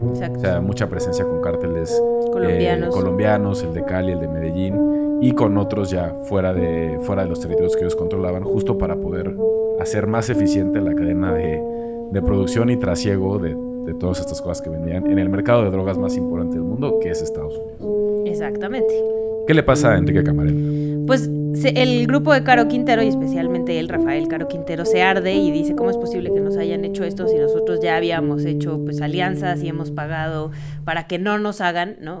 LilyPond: \new Staff \with { instrumentName = "tuba" } { \time 4/4 \tempo 4 = 64 b,4 b4 ais4 b4 | cis'4 d'4 cis'4 b4 | a4 g4 a4 d'4 | ais4 b2 cis'4 |
d'8 cis'8 b4 a4 gis4 | a4 d2. | d'8 c'8 b8 e'8 cis'8 a8 d'8 ais8 | g4 a4 d2 | }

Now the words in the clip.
Exacto. O sea, mucha presencia con cárteles eh, colombianos. colombianos, el de Cali, el de Medellín, y con otros ya fuera de, fuera de los territorios que ellos controlaban, justo para poder hacer más eficiente la cadena de, de producción y trasiego de de todas estas cosas que vendían en el mercado de drogas más importante del mundo, que es Estados Unidos. Exactamente. ¿Qué le pasa a Enrique Camarena? Pues el grupo de Caro Quintero, y especialmente él, Rafael Caro Quintero, se arde y dice, ¿cómo es posible que nos hayan hecho esto si nosotros ya habíamos hecho pues alianzas y hemos pagado para que no nos hagan, ¿no?